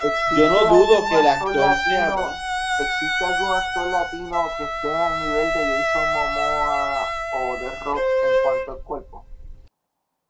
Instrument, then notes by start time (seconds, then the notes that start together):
violin
0.00 E5
0.73 A5
1.46 G5
2.17 F#5
4.32 E5
7.96 C5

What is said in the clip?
yo no dudo que el actor sea ¿Existe algún actor latino que esté al nivel de Jason Momoa o de Rock en cuanto al cuerpo?